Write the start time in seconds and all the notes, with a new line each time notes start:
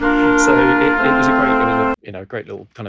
0.00 A#3 D4 F4 A#4
0.96 A3 C4 C5